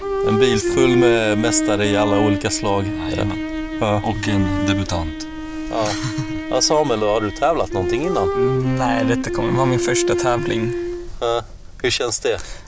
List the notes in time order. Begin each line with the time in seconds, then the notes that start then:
0.00 G4
0.61 F4
1.20 D#4
1.82 D4
2.44 D#4
4.25 D4
4.87 D#4
7.70 F4
8.02 G4
8.62 C4
9.26 F4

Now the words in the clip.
En bil full med mästare i alla olika slag. Jajamän. Ja. Och en debutant. Ja. ja, Samuel, har du tävlat någonting innan? Nej, detta kommer vara min första tävling. Ja. Hur känns det?